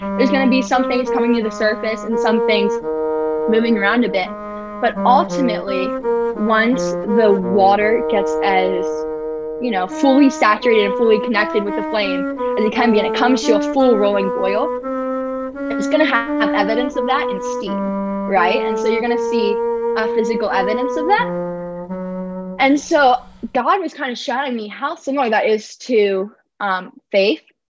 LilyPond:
\new Staff \with { instrumentName = "bassoon" } { \time 4/4 \tempo 4 = 85 g4 c'8 ais8 gis4 ais4 | dis2 gis4 g8 f8 | c'8 ais8 gis8 f8 ais8 ais,8 dis4~ | dis2 dis'4 b4 |
e'8 dis'8 cis'8 b8 a4 d'8 c'8 | b4 c'4 cis'4 d'4 | b4 g4 a4 ais4~ | ais4 b4 f4 fis4 | }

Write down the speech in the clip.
There's going to be some things coming to the surface and some things moving around a bit. But ultimately, once the water gets as you know fully saturated and fully connected with the flame as it can be and it comes to a full rolling boil it's going to have evidence of that in steam right and so you're going to see a physical evidence of that and so god was kind of showing me how similar that is to um, faith